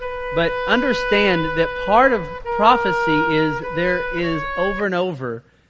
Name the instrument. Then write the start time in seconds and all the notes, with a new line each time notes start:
oboe
0.00 B4
2.44 A#4
3.62 B4
4.22 C#5